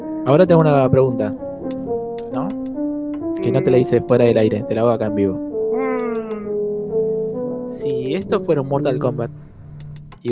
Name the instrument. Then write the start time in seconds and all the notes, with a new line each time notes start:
tuba
0.00 D#4
0.46 C4
1.37 C#4
1.62 C4
1.86 A#3
2.30 C4
2.74 D4
3.20 E4
3.68 F4
4.14 B3
4.59 C#4
5.05 D4
5.50 A3
6.43 G#3
6.89 A3
7.33 B3
7.80 A3
8.01 G3
8.28 F#3
8.72 D3